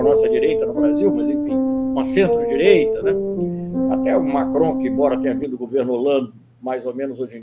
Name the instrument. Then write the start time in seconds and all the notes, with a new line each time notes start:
tuba
0.00 A3
0.74 D4
1.48 C4
2.25 A#3
2.62 A3
3.01 G3
3.36 F3
3.73 C4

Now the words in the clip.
a nossa direita no Brasil, mas enfim, uma centro-direita, né? Até o Macron, que embora tenha vindo do governo Hollande, mais ou menos hoje em